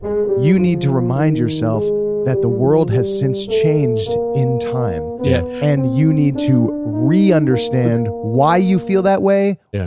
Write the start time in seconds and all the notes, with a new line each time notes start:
0.03 G#3
0.27 G3
0.56 F3
1.14 D#3
1.72 G#3
2.32 G3
2.62 F3
2.89 G3
3.48 A3
4.06 A#3
5.18 B3
5.76 C4
6.35 D4
6.92 D#4
7.50 A#3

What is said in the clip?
you need to remind yourself that the world has since changed in time Yeah. and you need to re-understand why you feel that way Yeah.